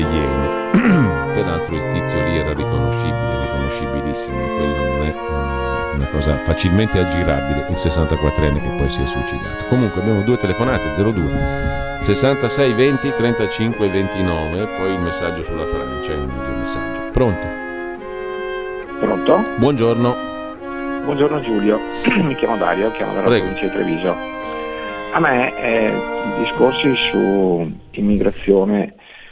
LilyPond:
<<
  \new Staff \with { instrumentName = "violin" } { \time 4/4 \tempo 4 = 70 f'4 ais'4 c''4 d''4~ | d''4 c''4 cis''4 dis''4 | f''4 ais''4 gis''4 fis''4~ | fis''4 f''2 fis''4 |
gis''4 f''8 fis''8 gis''2~ | gis''1~ | gis''4 ais''4 g''2~ | g''4 f''2 g''4 | }
  \new Staff \with { instrumentName = "oboe" } { \time 4/4 c'4 f'8 g'8 a'4 ais'4~ | ais'4 c''4 ais'4 gis'4~ | gis'4 ais'8 c''8 cis''2 | c''4 gis'4 cis''2 |
c''4 cis''4 dis''4 cis''4 | gis'4 c''4 cis''4 dis''4 | cis''8 b'8 ais'2. | c''2 ais'2 | }
  \new Staff \with { instrumentName = "horn" } { \time 4/4 a4 ais4 dis'4 f'4~ | f'2. dis'4 | cis'4. dis'8 f'4 dis'8 cis'8 | dis'4 cis'4 gis'4 ais'4 |
dis'4 cis'4 gis'8 fis'8 e'4 | dis'8 f'8 fis'4 f'4 dis'4 | f'2 dis'2~ | dis'2 d'4 ais4 | }
  \new Staff \with { instrumentName = "double bass" } { \time 4/4 dis4 cis4 c4 ais,4 | ais4 a4 ais4 c'4 | cis'4 fis4 f8 fis8 gis4~ | gis4 cis4 cis'8 c'8 ais4 |
gis4 ais4 c'4 cis'4 | c'4 gis4 cis'4 c'4 | cis'4 d'4 dis'4. d'8 | c'8 ais8 gis4 ais4 dis4 | }
>>